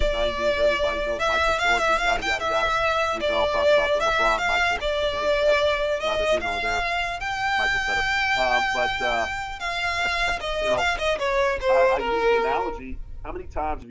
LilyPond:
\new Staff \with { instrumentName = "violin" } { \time 4/4 \tempo 4 = 150 d''2. e''4 | f''8 e''8 f''8 g''8 e''2 | d''2 e''4 f''4 | d''2. dis''4 |
f''2 g''2~ | g''1 | f''2 dis''4 f''8 dis''8 | cis''4 c''4 ais'2 | }